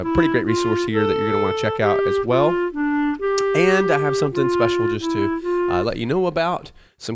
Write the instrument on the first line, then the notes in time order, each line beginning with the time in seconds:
clarinet
0.00 E4
0.44 F4
0.91 A4
1.80 G4
2.27 F4
2.71 D4
3.18 G4
4.31 F4
4.98 E4
5.41 F4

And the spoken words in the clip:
pretty great resource here that you're going to want to check out as well. And I have something special just to uh, let you know about some